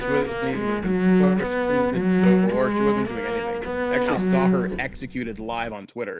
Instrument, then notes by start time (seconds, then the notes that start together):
cello
0.00 B3
0.25 A#3
0.55 G#3
0.83 F#3
1.40 B3
1.93 F#3
2.51 G#3
3.06 A#3
3.65 B3
4.15 F#3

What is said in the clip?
She wasn't even pushing the door. She wasn't doing anything. I actually no. saw her executed live on Twitter.